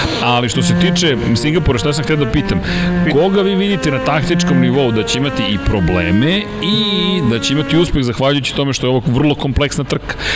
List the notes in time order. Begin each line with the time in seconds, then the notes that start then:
0.00 A#3
0.54 F3
1.02 A#2
1.58 A#3
2.12 A3
2.35 G3
2.66 F3
3.13 A#3
3.70 C4
4.20 F3
4.76 A#3
5.25 C4
5.52 C#4
5.77 D#4
6.35 G#3
7.34 C#4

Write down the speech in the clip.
ali što se tiče Singapura, šta sam htio da pitam? Koga vi vidite na taktičkom nivou da će imati i probleme i da će imati uspeh zahvaljujući tome što je ovo vrlo kompleksna trka.